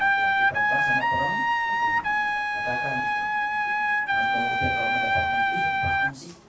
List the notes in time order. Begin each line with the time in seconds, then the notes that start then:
0.00 G5
0.54 G#5
1.00 A#5
2.03 G#5
4.07 G5